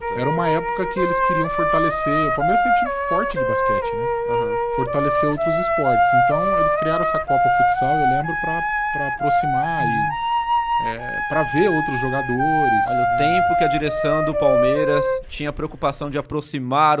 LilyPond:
\new Staff \with { instrumentName = "flute" } { \time 4/4 \tempo 4 = 126 ais'2 c''4 d''4 | dis''4 f''4 cis''4 c''4 | ais'2~ ais'16 d''4 e''8.~ | e''16 f''4 d''4 dis''4 f''8.~ |
f''16 fis''4 gis''2 f''8 fis''16~ | fis''16 gis''4 ais''4.~ ais''16 gis''4~ | gis''2 g''4 f''4~ | f''4 dis''4 d''4 c''4 | }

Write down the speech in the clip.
até. era uma época que eles queriam fortalecer. O Palmeiras teve time forte de basquete, né? Aham. Fortalecer outros esportes. Então eles criaram essa Copa Futsal, eu lembro, para aproximar e para ver outros jogadores. Olha, o né? tempo que a direção do Palmeiras tinha preocupação de aproximar